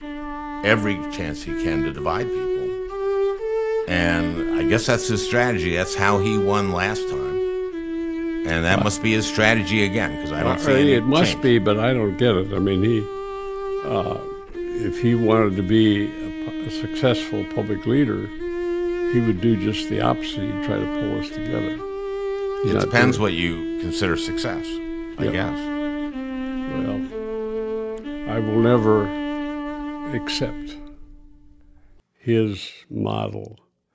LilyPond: \new Staff \with { instrumentName = "viola" } { \time 4/4 \tempo 4 = 62 d'4. e'8 fis'4 g'8 a'8 | d'8 e'8 fis'4 g'4 fis'4 | e'4 d'2.~ | d'4 g'2 f'4 |
dis'2. f'4 | dis'4 d'4 dis'8 g'4. | e'2 d'4 c'4 | a4 d'2. | }